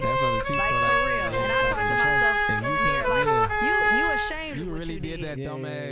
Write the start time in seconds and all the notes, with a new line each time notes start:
0.00 C5
0.43 C#5
1.32 C5
1.75 G#4
2.62 C#5
3.03 B4
3.25 A4
3.49 G#4